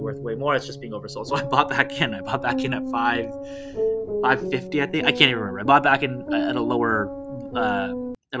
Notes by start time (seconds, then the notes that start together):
0.00 C#3
1.28 C#4
2.49 C4
3.11 C#4
3.75 A3
4.07 G#3
4.40 F#3
4.99 B3
5.64 C#4
6.26 D4
6.89 C#4
7.52 B3